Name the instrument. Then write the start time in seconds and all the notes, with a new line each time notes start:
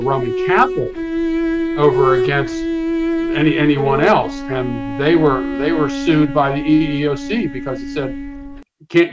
viola
0.00 F#4
0.95 E4
1.82 F#4
2.34 E4
3.74 A3
4.22 C#4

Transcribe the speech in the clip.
Roman Catholic over against any anyone else, and they were they were sued by the EEOC because it said can't